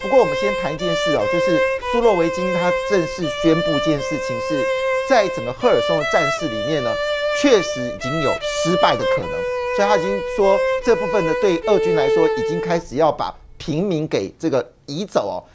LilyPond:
\new Staff \with { instrumentName = "violin" } { \time 4/4 \tempo 4 = 150 c''2 d''4 c''4~ | c''8 b'8 c''2. | d''2 c''2~ | c''2 d''4 e''4 |
d''1 | e''4 d''4. c''8 b'4~ | b'2 c''4 b'4~ | b'4 a'2. | }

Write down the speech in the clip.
不过我们先谈一件事哦，就是苏洛维金他正式宣布一件事情，是在整个赫尔松的战事里面呢，确实已经有失败的可能，所以他已经说这部分的对俄军来说已经开始要把平民给这个移走哦。